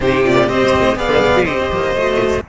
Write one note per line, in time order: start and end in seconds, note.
0.00 0.47 C3
0.00 0.23 D#4
0.00 0.48 G4
0.00 0.24 C5
0.23 0.46 F4
0.23 0.49 D5
0.46 0.96 C4
0.46 0.95 G4
0.46 0.97 C5
0.46 0.97 D#5
0.95 1.44 B3
0.95 1.43 G#4
0.95 1.44 D5
0.95 1.44 F5
1.44 1.71 C4
1.44 1.96 G4
1.44 2.41 C5
1.44 2.41 D#5
1.72 1.95 A#3
1.95 2.41 A3
1.95 2.41 F#4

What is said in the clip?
days, and this 21st day is